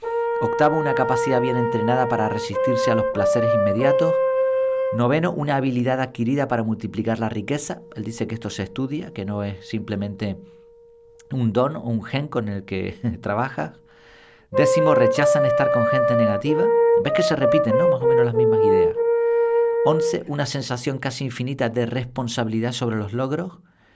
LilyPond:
\new Staff \with { instrumentName = "horn" } { \time 4/4 \tempo 4 = 95 ais'1 | c''4 d''4 c''2 | ais'1~ | ais'1~ |
ais'1~ | ais'2. c''4 | d''2 ais'4 dis''8 d''8 | c''8 ais'8 a'4 ais'2 | }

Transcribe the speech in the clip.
Octavo, una capacidad bien entrenada para resistirse a los placeres inmediatos. Noveno, una habilidad adquirida para multiplicar la riqueza. Él dice que esto se estudia, que no es simplemente un don o un gen con el que trabajas. Décimo, rechazan estar con gente negativa. Ves que se repiten, ¿no? Más o menos las mismas ideas. Once, una sensación casi infinita de responsabilidad sobre los logros.